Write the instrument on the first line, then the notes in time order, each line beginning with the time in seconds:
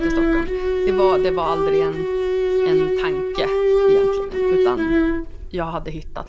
viola
0.00 E4
0.46 F#4
1.43 G4
1.93 F#4
3.34 G4
4.32 F#4
4.76 E4